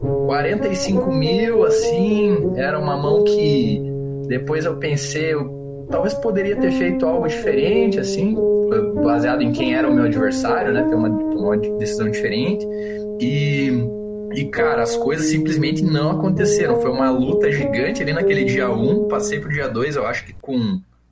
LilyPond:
\new Staff \with { instrumentName = "tuba" } { \time 4/4 \tempo 4 = 99 cis4 cis'8 c'8 ais8 a8 ais8 gis8 | fis4 gis4 cis2~ | cis4.~ cis16 cis'4 c'4 ais16~ | ais16 gis8 g4 gis4 d'4 dis'16~ |
dis'16 d'8 c'8 ais16 gis16 dis'4 gis4~ gis16~ | gis1 | ais4 dis2 gis8 ais8 | c'8 gis8 cis'4 g4 gis4 | }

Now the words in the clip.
45 mil, assim. Era uma mão que depois eu pensei, eu talvez poderia ter feito algo diferente, assim, baseado em quem era o meu adversário, né? Ter uma, tomar uma decisão diferente. E, e, cara, as coisas simplesmente não aconteceram. Foi uma luta gigante ali naquele dia 1. Passei pro dia 2, eu acho que com